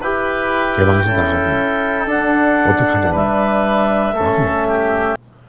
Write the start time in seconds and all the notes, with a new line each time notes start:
0.00 E4 G4 B4 G5
1.05 C#4 E4 A4
2.06 D4 F#5
3.11 G3 B4 E5
4.12 A3 C#4 A4
4.67 G4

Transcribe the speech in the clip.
개방신 당하면 어떡하냐며 막으려고 그랬대요.